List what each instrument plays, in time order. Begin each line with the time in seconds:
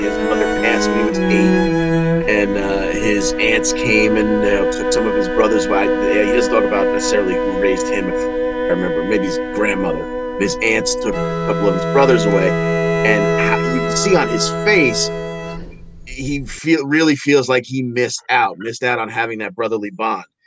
0.00 cello A3, viola D#4, violin B4 F#5
0.58 cello G#3
1.10 cello F#3, viola E4, violin G#5
1.66 cello E3
2.23 cello B3, viola D#4, violin F#5
11.12 cello E3, viola G#4, violin E5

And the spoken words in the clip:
his mother passed when he was eight, and uh, his aunts came and you know, took some of his brothers. Well, he doesn't talk about necessarily who raised him. If I remember, maybe his grandmother. His aunts took a couple of his brothers away, and how, you can see on his face, he feel really feels like he missed out, missed out on having that brotherly bond.